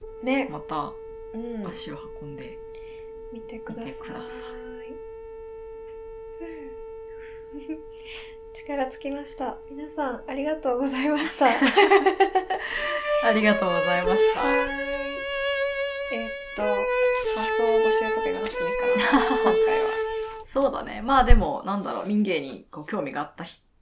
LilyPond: \new Staff \with { instrumentName = "violin" } { \time 4/4 \tempo 4 = 94 a'1~ | a'1~ | a'1~ | a'1~ |
a'1 | d''4 cis''4 a'8 b'8 cis''4~ | cis''2 b'4 a'4~ | a'4 b'4 a'2 | }